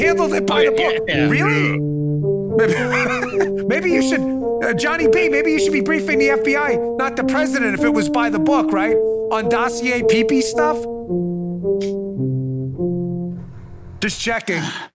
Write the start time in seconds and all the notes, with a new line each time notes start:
0.00 G3
0.52 A3
1.13 D3
2.22 G3
2.49 A3
2.76 B3
3.31 G3
3.89 C4
4.41 A#3
4.99 A3
5.56 G3
6.10 A3
6.65 A#3
7.19 C4
7.77 D4
8.32 D#4
8.87 A3
9.42 A#3
10.00 A3
10.53 A#3
11.08 F3
11.62 G3
12.16 C3
12.78 F3